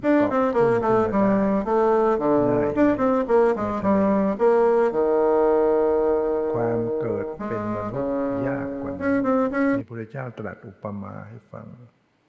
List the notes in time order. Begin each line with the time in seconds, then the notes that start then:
0.02 D4
0.30 C4
0.53 A#3
0.81 A3
1.11 G3
1.64 A3
2.18 D3
2.75 D4
2.97 C4
3.27 A#3
3.55 G#3
3.82 G3
4.38 A#3
4.91 D#3
7.38 G#3
7.92 C#3
8.98 C#4
9.23 C4
9.50 C#4